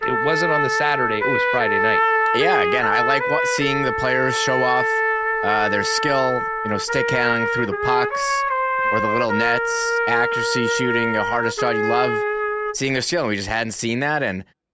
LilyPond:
\new Staff \with { instrumentName = "trumpet" } { \time 4/4 \tempo 4 = 150 a'2. b'4 | a'2 gis'4 a'4 | b'4 a'2.~ | a'1~ |
a'4~ a'16 ais'2 gis'8.~ | gis'16 cis''4 c''2 ais'8.~ | ais'1~ | ais'4 gis'2. | }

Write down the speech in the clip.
It wasn't on the Saturday; it was Friday night. Yeah, again, I like seeing the players show off uh, their skill. You know, stick handling through the pucks or the little nets, accuracy shooting, the hardest shot. You love seeing their skill. And we just hadn't seen that, and